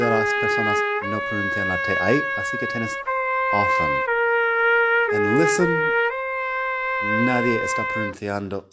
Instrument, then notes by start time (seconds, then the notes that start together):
trumpet
0.00 G#4
1.01 C#5
3.06 C5
4.07 A#4
5.08 G#4
5.59 A#4
6.10 C5